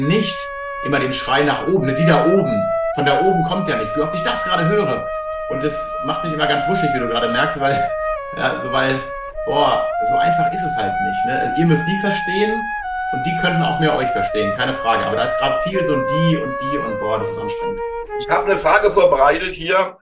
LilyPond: \new Staff \with { instrumentName = "flute" } { \time 4/4 \tempo 4 = 103 cis''2. dis''4 | e''4 fis''4 dis''2~ | dis''2. f''4 | dis''4 f''8 dis''8 cis''2 |
dis''4 f''4 fis''2 | gis''2 fis''2 | f''8 dis''8 cis''4 dis''4 c''4 | cis''4 c''8 ais'4. gis'4 | }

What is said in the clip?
nicht immer den Schrei nach oben, ne, die da oben, von da oben kommt ja nicht, wie oft ich das gerade höre. Und das macht mich immer ganz wuschig, wie du gerade merkst, weil, ja, so weil, boah, so einfach ist es halt nicht. Ne? Ihr müsst die verstehen und die könnten auch mehr euch verstehen, keine Frage. Aber da ist gerade viel so ein die und die und boah, das ist anstrengend. Ich habe eine Frage vorbereitet hier.